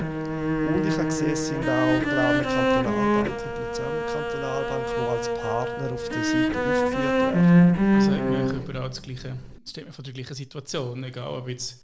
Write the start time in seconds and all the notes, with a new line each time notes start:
0.00 D#3
1.62 D#4
2.03 D4
2.44 C4
2.84 G#3
3.27 A#3
6.10 D#4
6.53 B3
6.92 C4
7.33 F3
7.77 G3
8.15 C3